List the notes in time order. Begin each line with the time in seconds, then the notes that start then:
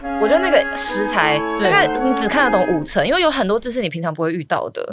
0.00 C#4 G#4 F5
0.26 E5
0.57 G#5
0.86 B3 D#4
1.15 A3 E4 C#5
1.71 D#4 C5 F#5
1.99 C#4 C#5
2.24 C3 D#4 G#4 G#5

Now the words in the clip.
我觉得那个食材大概你只看得懂五成，因为有很多字是你平常不会遇到的。